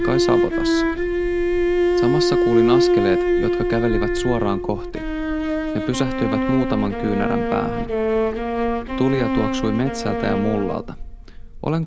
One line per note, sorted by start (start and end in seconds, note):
0.00 0.49 F4
0.50 0.97 E4
0.97 4.90 F4
4.94 5.91 D#4
5.91 6.89 C4
6.90 7.88 A#3
7.88 8.35 A3
8.35 8.84 A#3
8.87 9.85 C4
9.85 10.83 A#3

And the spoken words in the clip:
kai savotassa. Samassa kuulin askeleet, jotka kävelivät suoraan kohti. Ne pysähtyivät muutaman kyynärän päähän. Tulia tuoksui metsältä ja mullalta. Olen